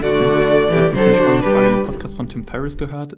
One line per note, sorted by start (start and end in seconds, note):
0.00 0.68 D3
0.00 0.95 A3
0.00 0.70 F#4
0.00 0.94 D5
0.68 0.92 E3
0.68 0.94 G4
0.94 1.18 F#3
0.94 1.88 D4
0.94 1.19 A4
0.94 1.41 C5
1.18 1.41 D3
1.18 1.42 F#4
1.41 1.92 G3
1.41 1.90 G4
1.41 1.88 B4